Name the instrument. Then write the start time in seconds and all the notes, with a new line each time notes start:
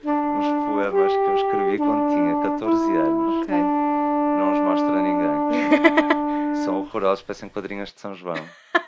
saxophone
0.00 D4
0.90 G4
1.75 D4
2.61 E4
3.46 D4